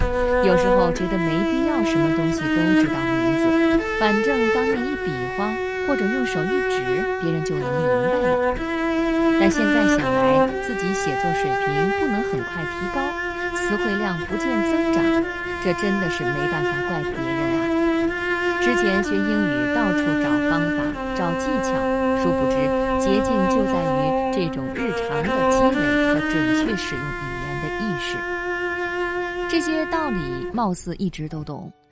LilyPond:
\new Staff \with { instrumentName = "cello" } { \time 4/4 \tempo 4 = 63 b4 e'4. dis'8 e'4 | a'4 fis'2. | b4 e'4 d'8 c'8 g'4~ | g'4 f'2 e'4 |
f'2 e'4 f'4 | d'2 c'2~ | c'2 ais8 c'8 d'8 dis'8 | f'1 | }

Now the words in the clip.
有时候觉得没必要什么东西都知道名字，反正当面一比划或者用手一指，别人就能明白了。但现在想来，自己写作水平不能很快提高，词汇量不见增长，这真的是没办法怪别人啊。之前学英语到处找方法、找技巧，殊不知捷径就在于这种日常的积累和准确使用语言的意识。这些道理貌似一直都懂，